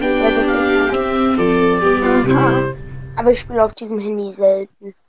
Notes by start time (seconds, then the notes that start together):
0.00 B3 D4 G4 G5
0.47 F5
0.91 C4 E5
1.36 F3 A4 D5
1.80 G3 B3 G4
2.02 F4
2.23 C3 G3 E4 C5